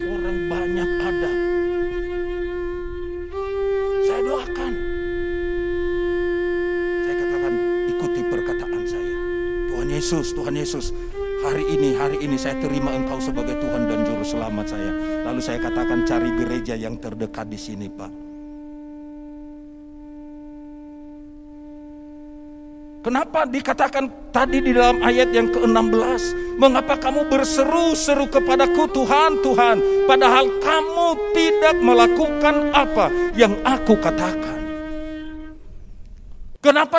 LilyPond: \new Staff \with { instrumentName = "viola" } { \time 4/4 \tempo 4 = 54 f'2. g'4 | f'1~ | f'2 g'4 c'4 | d'4 dis'4 e'4 d'4~ |
d'1~ | d'2 f'2 | dis'4. f'8 g'2 | gis'8 f'8 d'8 dis'16 f'16 dis'2 | }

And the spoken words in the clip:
Orang banyak ada. Saya doakan. Saya katakan ikuti perkataan saya. Tuhan Yesus, Tuhan Yesus, hari ini, hari ini saya terima engkau sebagai Tuhan dan Juru Selamat saya. Lalu saya katakan cari gereja yang terdekat di sini Pak. Kenapa dikatakan tadi di dalam ayat yang ke-16? Mengapa kamu berseru-seru kepadaku Tuhan, Tuhan. Padahal kamu tidak melakukan apa yang aku katakan. Kenapa